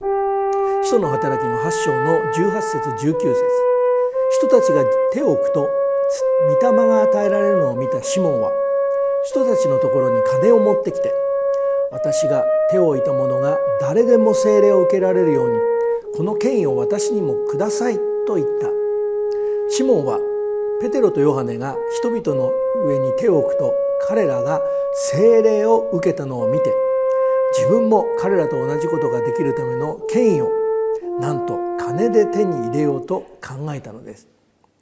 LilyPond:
\new Staff \with { instrumentName = "horn" } { \time 4/4 \tempo 4 = 58 g'4 a'2 b'4 | c''4 cis''4 c''4 cis''8 c''16 cis''16~ | cis''4 c''4. cis''4 dis''8~ | dis''8 cis''4 c''4 ais'4 gis'8~ |
gis'1~ | gis'4 ais'8 c''4 cis''4.~ | cis''4. c''4. ais'4~ | ais'4 a'4 f'2 | }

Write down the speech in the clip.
使徒の働きの8章の18節19節。人たちが手を置くと御霊が与えられるのを見たシモンは人たちのところに金を持ってきて私が手を置いた者が誰でも聖霊を受けられるようにこの権威を私にもくださいと言った。シモンはペテロとヨハネが人々の上に手を置くと彼らが聖霊を受けたのを見て自分も彼らと同じことができるための権威をなんと金で手に入れようと考えたのです。